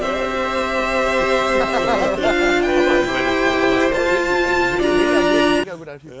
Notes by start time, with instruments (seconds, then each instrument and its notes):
0.00 cello C4, viola G4, violin C5 E5
2.16 cello D4, viola F4, violin F5
2.62 violin B4 G5
3.04 cello E4, viola G4, violin C5
3.93 cello F4, viola F4, violin A5
4.78 cello D4, violin D5 A#5